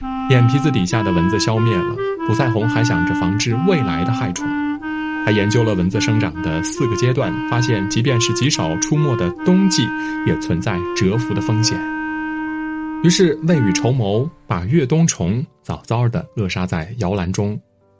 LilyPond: \new Staff \with { instrumentName = "clarinet" } { \time 4/4 \tempo 4 = 138 c'2 e'4. f'8~ | f'8 g'8 e'4 d'2 | c'2 d'4 dis'4~ | dis'4. d'4 dis'4 f'8~ |
f'8 dis'2 f'4 dis'8~ | dis'8 f'4 dis'2~ dis'8~ | dis'8 f'4 dis'2~ dis'8~ | dis'2. d'4 | }